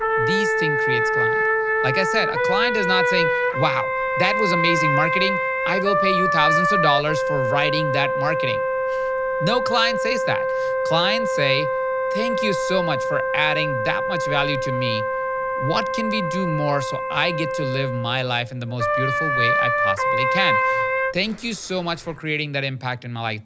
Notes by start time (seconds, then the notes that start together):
0.00 A4
2.34 B4
3.53 C5
5.84 D5
7.06 C5
18.79 D5
19.98 C5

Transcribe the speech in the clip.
These things creates client. Like I said, a client is not saying, wow, that was amazing marketing. I will pay you thousands of dollars for writing that marketing. No client says that. Clients say, thank you so much for adding that much value to me. What can we do more so I get to live my life in the most beautiful way I possibly can? Thank you so much for creating that impact in my life.